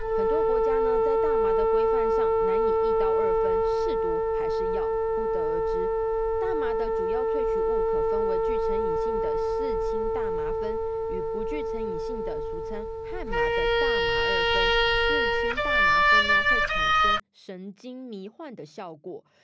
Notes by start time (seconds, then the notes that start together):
0.00 A4
13.31 A#4
15.56 D5
16.68 D#5